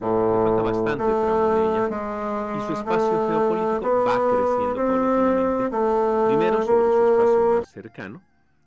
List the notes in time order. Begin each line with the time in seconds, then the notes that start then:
0.00 A2
0.98 A3
1.89 G#3
2.85 A3
3.82 B3
4.75 C4
5.71 A3
6.65 A#3